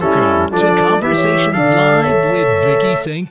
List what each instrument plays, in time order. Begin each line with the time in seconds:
0.00 tuba G3, trombone C#4, horn E4, trumpet A4
0.51 tuba F3, trombone D4, horn A4, trumpet D5
1.00 tuba E3, trombone G4, horn B4, trumpet E5
1.14 horn C#5
1.52 tuba D3, trombone A4, horn D5, trumpet F5
2.03 tuba A3, horn C#5, trumpet E5